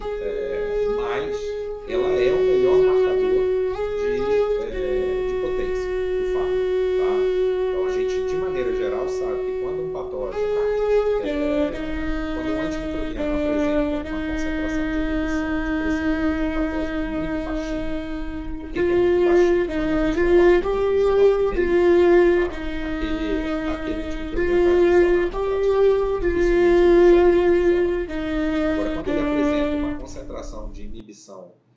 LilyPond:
\new Staff \with { instrumentName = "viola" } { \time 4/4 \tempo 4 = 64 gis'2 fis'2 | gis'4 fis'2.~ | fis'2. gis'4 | d'8 dis'4. d'4 dis'4~ |
dis'1 | f'4 dis'8 f'8 g'4 f'4 | dis'2 f'4 g'4 | f'2 dis'4 d'4 | }